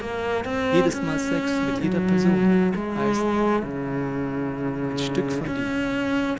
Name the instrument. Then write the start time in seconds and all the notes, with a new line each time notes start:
cello
0.00 A#3
0.44 C4
0.93 C#4
1.82 F#3
2.75 G#3
3.62 C#3
5.46 C#4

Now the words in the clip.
Jedes Mal Sex mit jeder Person heißt, ein Stück von dir